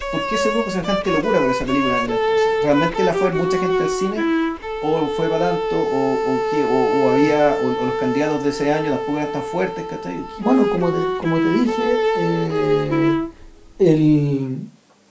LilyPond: \new Staff \with { instrumentName = "violin" } { \time 4/4 \tempo 4 = 144 cis''2 d''8 cis''8 b'4 | cis''4 a'4. b'8 a'8 g'8 | fis'2 e'4 a'4~ | a'1~ |
a'1~ | a'1~ | a'4 gis'4 fis'4 e'4 | a'2 gis'4 e'4 | }